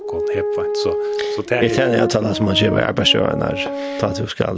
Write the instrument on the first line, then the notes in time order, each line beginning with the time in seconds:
horn
0.00 G#4
1.45 F4
2.17 D#4
2.89 C#4